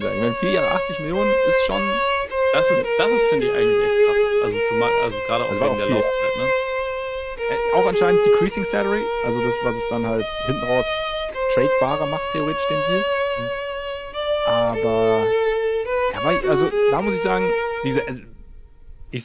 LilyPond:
\new Staff \with { instrumentName = "violin" } { \time 4/4 \tempo 4 = 106 cis''2 c''4 cis''4 | c''4 ais'4 gis'2 | ais'4 c''2.~ | c''4 ais'4 gis'4 ais'4~ |
ais'2 dis''2 | c''4 cis''2.~ | cis''4 d''4 a'2 | b'8 cis''8 fis'8 gis'8 ais'2 | }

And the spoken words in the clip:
sein. Ich meine, vier Jahre 80 Millionen ist schon. Das ist, das ist, finde ich, eigentlich echt krasser. Also zumal, also gerade auch also wegen auch der Laufzeit, ne? Äh, auch anscheinend Decreasing Salary, also das, was es dann halt hinten raus tradebarer macht, theoretisch den Deal. Mhm. Aber, ja, war, also da muss ich sagen, gesagt, also, ich